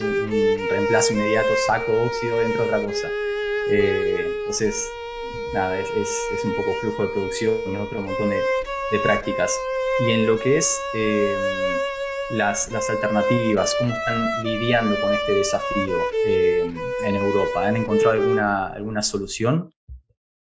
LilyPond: \new Staff \with { instrumentName = "violin" } { \time 4/4 \tempo 4 = 104 g'8 a'8 ais'4 c''4 ais'4~ | ais'4 gis'2. | ais'1~ | ais'2 c''4 cis''4 |
c''2 cis''2~ | cis''2 c''4. d''8 | e''4 d''2 cis''8 b'8 | a'4 b'2 a'8 g'8 | }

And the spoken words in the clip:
un, reemplazo inmediato, saco óxido, entra otra cosa. Eh, entonces, nada, es, es, un poco flujo de producción y otro montón de, prácticas. Y en lo que es... Eh, las, las, alternativas, cómo están lidiando con este desafío eh, en Europa. ¿Han encontrado alguna, alguna solución?